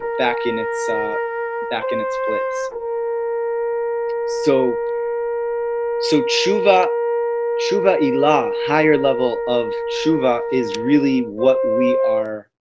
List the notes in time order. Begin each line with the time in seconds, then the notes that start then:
0.00 A#4
1.80 C5
2.72 A#4
11.37 C5